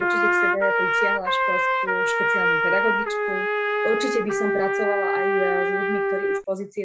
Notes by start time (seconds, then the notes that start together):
0.00 F4
0.60 A#4
1.25 C5
1.86 A#4
3.05 G#4
4.29 G4